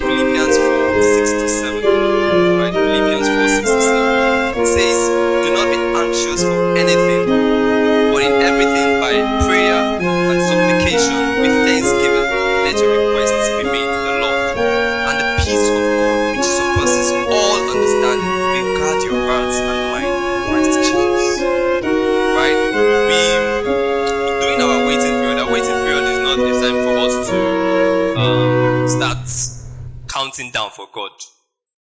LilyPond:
<<
  \new Staff \with { instrumentName = "violin" } { \time 4/4 \tempo 4 = 66 c''2 d''4 dis''8 g''8 | f''4 cis''2 c''4 | dis''4 f''4 dis''4 gis''4 | fis''4 f''4 dis''4 f''4 |
g''4 gis''2 ais''4~ | ais''4 gis''2. | fis''2 f''2 | fis''4 dis''4 cis''4 b'4 | }
  \new Staff \with { instrumentName = "violin" } { \time 4/4 g'4 gis'2 ais'4 | c''4 ais'2 gis'4~ | gis'2. c''4 | ais'4 gis'8 ais'8 c''4 cis''4~ |
cis''4 c''4 cis''4. b'8 | cis''8 ais'8 dis''4 cis''4. c''8 | ais'4 c''4 cis''2~ | cis''4 b'4 ais'4 fis'4 | }
  \new Staff \with { instrumentName = "clarinet" } { \time 4/4 dis'2 f'4 dis'8 d'8 | c'4 f'2. | dis'4 cis'4 c'4 f'8 dis'8 | cis'8 dis'8 f'8 fis'8 gis'2 |
ais'4 dis'4 f'4 fis'4~ | fis'2 f'8 fis'8 gis'8 f'8 | fis'4 gis'2. | fis'2 e'4 dis'4 | }
  \new Staff \with { instrumentName = "tuba" } { \time 4/4 c'8 ais8 gis4 g8 f8 g4 | a4 ais2 f4 | c'4 cis'4 gis4 f4 | ais8 c'8 cis'4 gis4 cis'4 |
ais4 gis4 cis'8 b8 ais8 gis8 | fis4 b4 cis'8 dis'8 f'8 cis'8 | dis'4 gis4 cis'4 b4 | ais4 b4 fis4 b,4 | }
>>